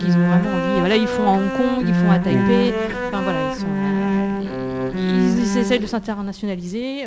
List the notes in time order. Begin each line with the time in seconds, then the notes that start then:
0.00 F3
0.44 C4
0.89 B3
1.35 C4
1.81 F3
2.22 G3
2.67 A3
2.92 B3
3.13 C4
3.57 G3
4.48 C3
4.92 F#3
5.38 G3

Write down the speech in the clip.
qu'ils ont vraiment envie. Et voilà, ils font à Hong Kong, ils font à Taipei. Enfin voilà, ils sont, euh, ils, ils essayent de s'internationaliser.